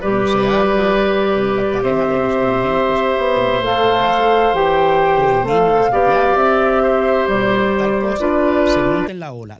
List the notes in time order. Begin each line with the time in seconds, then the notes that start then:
0.00 G3 G4 B4 D5
1.81 C4 C5 E5
3.17 B3
3.61 A3 A4 F5
4.52 E3 G4 G5
5.42 A3 A4 F5
5.91 B3 G4 D5
6.35 C4 E5
6.82 C5
7.27 G3 D5
8.19 D4 F4 B4